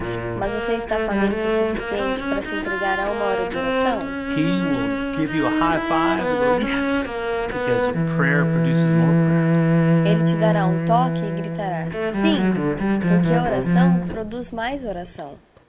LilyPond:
\new Staff \with { instrumentName = "cello" } { \time 4/4 \tempo 4 = 136 ais,4 ais4 a8 g8 a4 | ais8 c'8 cis'8 dis'8 f'4 ais4 | c'4 cis'2. | dis'4 e'4 b4 cis'4 |
ais4 b4 e2~ | e1~ | e2. a8 g8 | fis8 d8 g8 f8 e8 c8 f4 | }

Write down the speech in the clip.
Mas você está faminto o suficiente para se entregar a uma hora de oração? He will give you a high five and go, Yes, because prayer produces more prayer. Ele te dará um toque e gritará: Sim, porque a oração produz mais oração.